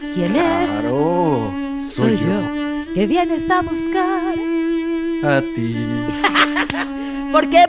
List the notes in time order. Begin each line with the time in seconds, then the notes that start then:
0.00 D4
0.93 C#4
1.96 D4
2.86 E4
5.73 D4
6.68 C#4